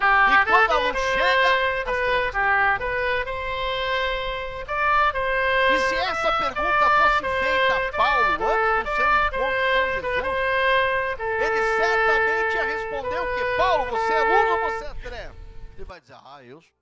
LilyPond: \new Staff \with { instrumentName = "oboe" } { \time 4/4 \tempo 4 = 129 g'4 a'8 b'8 c''2 | b'4 g'4 b'4 c''4~ | c''2 d''4 c''4~ | c''4 e''4 d''4. c''8~ |
c''4 d''4 a'4 d''4 | c''4. b'8 c''2 | a'1 | b'2 a'2 | }